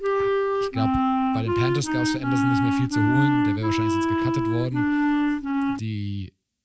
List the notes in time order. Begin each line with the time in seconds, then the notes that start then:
0.00 G4
0.71 C4
1.44 F4
1.82 D#4
2.19 C#4
2.88 D4
3.58 E4
4.72 D4
5.41 C#4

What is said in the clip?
ja, ich glaube, bei den Panthers gab es für Anderson nicht mehr viel zu holen. Der wäre wahrscheinlich sonst gecuttet worden. Die